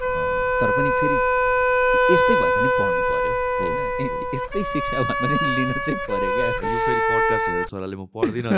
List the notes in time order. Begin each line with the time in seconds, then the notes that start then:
0.00 B4
4.51 C#5
6.08 B4
6.61 A4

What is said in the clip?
तर पनि फेरि यस्तै भए पनि पढ्नु पर्यो होइन। यस्तै शिक्षा भए पनि लिनु चाहिँ पर्यो क्या। यो फेरि पडकास्ट हेरेर छोराले म पढ्दिनँ